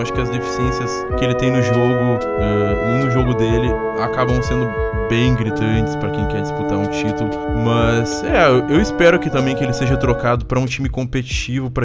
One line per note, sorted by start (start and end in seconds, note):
0.00 1.09 A#3
0.00 1.08 C#4
0.00 2.17 F#4
0.00 1.10 C#5
1.08 3.26 B3
1.08 2.21 B3
1.08 2.17 D#5
2.17 3.27 G#3
2.17 4.35 E4
2.17 3.24 E5
3.24 5.45 A3
3.24 4.35 A3
3.24 5.42 C#5
4.35 5.45 E4
4.35 8.70 A4
5.46 6.55 D3
5.46 9.27 D4
5.46 10.36 F#5
6.55 9.28 D4
8.70 9.24 B4
9.27 10.36 A#3
9.27 10.36 C#4
9.27 10.36 C#5